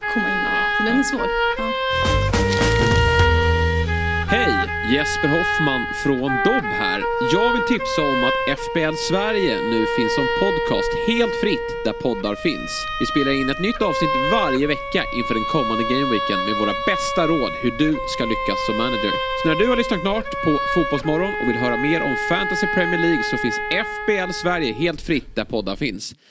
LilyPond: \new Staff \with { instrumentName = "oboe" } { \time 4/4 \tempo 4 = 77 gis'4. ais'8 c''4 ais'4~ | ais'4 gis'8 g'8 gis'2 | g'8 gis'8 ais'4 c''4 ais'4~ | ais'2.~ ais'8. dis''16~ |
dis''4.~ dis''16 c''4 cis''4~ cis''16~ | cis''2. c''4~ | c''2 cis''4 gis'4~ | gis'1 | }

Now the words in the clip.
komma in i det. Så den är svår. Hej! Jesper Hoffman från Dobb här. Jag vill tipsa om att FBL Sverige nu finns som podcast helt fritt där poddar finns. Vi spelar in ett nytt avsnitt varje vecka inför den kommande gameweeken med våra bästa råd hur du ska lyckas som manager. Så när du har lyssnat klart på Fotbollsmorgon och vill höra mer om Fantasy Premier League så finns FBL Sverige helt fritt där poddar finns.